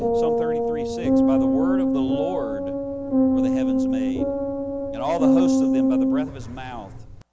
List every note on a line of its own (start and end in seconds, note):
0.00 1.03 A#3
1.03 2.07 C4
2.08 3.11 C#4
3.11 4.14 C4
4.17 5.18 C#4
5.18 6.22 C4